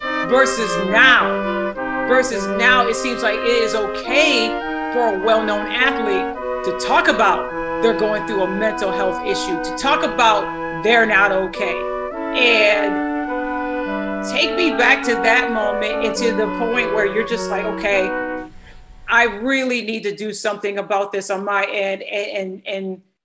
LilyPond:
<<
  \new Staff \with { instrumentName = "flute" } { \time 4/4 \tempo 4 = 104 dis''4 d''8 dis''16 f''16 d''4 c''4 | d''4 dis''2 f''4 | g''4 gis''4 fis''4 dis''4~ | dis''4 gis''2 fis''4~ |
fis''4 gis''2. | d''4 e''4 fis''2 | e''2 fis''4 d''4 | b'4 cis''2 b'4 | }
  \new Staff \with { instrumentName = "oboe" } { \time 4/4 d''8 c''4. b'4 g'4 | b'4 c''2 ais'4~ | ais'4 b'4 cis''4 b'4~ | b'1~ |
b'1~ | b'4 a'2 b'4~ | b'4 a'8 g'8 fis'2 | b'2 ais'4 fis'4 | }
  \new Staff \with { instrumentName = "clarinet" } { \time 4/4 dis'8 g'8 gis'8 d'8 g'8 f'8 dis'4 | g'2 gis'4 f'4 | dis'2 cis'4 fis'4~ | fis'4 e'2. |
dis'4 e'2. | fis'4 e'4 d'2~ | d'4 cis'2 b8 cis'8 | d'4 g'4 fis'8 e'8 dis'4 | }
  \new Staff \with { instrumentName = "bassoon" } { \time 4/4 c'4 f4 g4 c4 | g4 c'2 d'4 | dis'4 gis4 ais4 b4 | b,4 e2 b4~ |
b4 e2. | b4 cis'4 d'4 b4 | g4 a4 ais4 b8 a8 | g8 fis8 e4 fis4 b,4 | }
>>